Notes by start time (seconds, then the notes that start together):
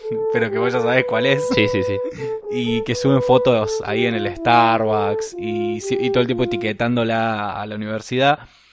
0.00 A4
0.47 G4
0.71 A4
0.94 B4
2.17 A4
2.43 G#4
2.63 A4
2.88 B4
3.60 A4
3.86 G4
4.10 F4
4.33 E4
4.81 A4
5.32 F4
5.80 G4
6.27 F4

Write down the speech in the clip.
pero que vos ya sabés cuál es, Sí, sí, sí. y que suben fotos ahí en el Starbucks y, y todo el tiempo etiquetándola a la universidad.